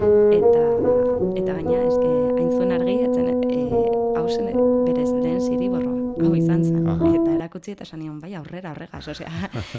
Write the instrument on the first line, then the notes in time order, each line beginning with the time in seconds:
tuba
0.00 G#3
0.41 A#3
0.83 B3
1.19 F#3
1.65 B3
3.71 A#3
4.52 B3
6.16 E3
7.00 E4